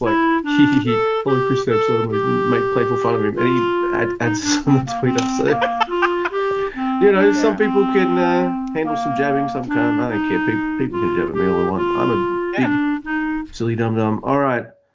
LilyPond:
\new Staff \with { instrumentName = "clarinet" } { \time 4/4 \tempo 4 = 143 e'4 d'4 a'4 g'4 | a'4 g'2. | f'2 dis'8 d'8 c'8 ais8 | c'4 ais4 f'4 g'4 |
c'4 d'4 c'2~ | c'4 ais2 d'4 | dis'2 f'4 g'4 | f'2 d'4 dis'4 | }